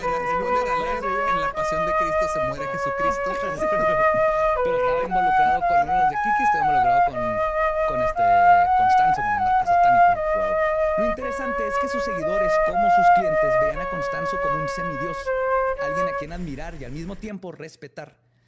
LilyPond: \new Staff \with { instrumentName = "flute" } { \time 4/4 \tempo 4 = 118 b'2 cis''4 dis''4~ | dis''4 cis''2 dis''4~ | dis''4 b'4 fis''4 f''8 fis''8 | gis''4 fis''8 f''8 dis''2 |
f''4 fis''4 gis''8 fis''8 f''4 | dis''2 cis''2 | dis''4 f''4 dis''4 cis''4~ | cis''2 c''4 cis''4 | }